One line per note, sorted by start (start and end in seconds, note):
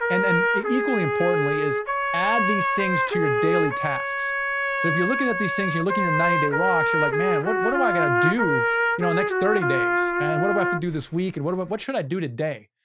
0.00 0.62 A#4
0.63 1.86 G#4
1.86 2.78 C#5
2.78 3.09 C5
3.11 3.70 G#4
3.70 5.87 C#5
5.89 6.51 C5
6.51 7.12 A#4
7.12 7.43 G#4
7.44 7.73 F#4
7.73 8.35 F4
8.37 8.99 A#4
9.00 9.30 G#4
9.30 9.61 F#4
9.61 10.84 F4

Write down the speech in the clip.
And and equally importantly is add these things to your daily tasks. So if you're looking at these things, you're looking at your 90 day rocks, you're like, man, what, what do I got to do, you know, next 30 days? And what do I have to do this week? And what, I, what should I do today?